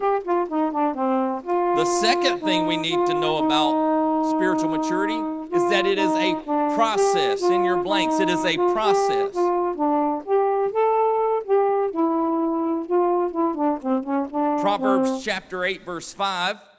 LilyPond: \new Staff \with { instrumentName = "saxophone" } { \time 4/4 \tempo 4 = 126 g'8 f'8 dis'8 d'8 c'4 f'4~ | f'4 dis'4 f'4 dis'4~ | dis'2.~ dis'8 f'8~ | f'8 dis'4 d'4 g'4 f'8~ |
f'8 dis'4. f'8 g'4 f'8~ | f'8 d'4 g'4 a'4. | g'4 e'2 f'4 | e'8 d'8 c'8 cis'8 d'4 c'4 | }